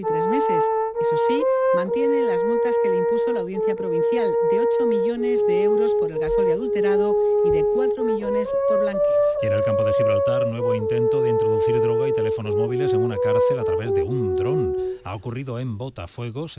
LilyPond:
\new Staff \with { instrumentName = "horn" } { \time 4/4 \tempo 4 = 128 a'2 ais'4 c''4 | ais'2.~ ais'8 a'8 | ais'2. gis'4~ | gis'4 ais'4 gis'2~ |
gis'4 a'8 b'8 cis''4 d''4 | cis''2~ cis''8 b'8 a'4~ | a'2~ a'8 gis'8 fis'4 | b'4 a'8 g'8 fis'2 | }